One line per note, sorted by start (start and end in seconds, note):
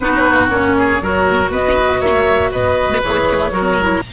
0.00 0.49 B3
0.00 0.50 D#4
0.00 0.76 F#4
0.00 0.48 B4
0.49 0.99 A#3
0.49 1.00 C#4
0.49 1.51 C#5
0.77 1.02 G#4
1.01 1.51 F#3
1.01 3.03 F#4
1.01 1.50 A#4
1.50 2.01 B3
1.50 2.00 B4
1.50 2.00 D#5
2.00 2.51 A#3
2.00 2.50 C#5
2.00 2.51 E5
2.51 3.02 B3
2.51 3.52 B4
2.51 3.02 D#5
3.03 3.51 E3
3.03 3.51 G#4
3.03 4.02 C#5
3.51 4.01 F#3
3.51 3.77 F#4
3.51 4.02 A#4
3.81 4.02 E4